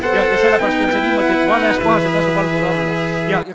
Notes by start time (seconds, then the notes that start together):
0.00 B3 A4 C5 F#5
0.31 A3
0.58 B3 D#4 B4 G5
0.91 E4
1.19 F#5
1.49 D#4
1.79 E3 G#4 E5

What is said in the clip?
ja, ja sellepärast on see niimoodi, et vales kohas ei tasu valvur olla. ja, ja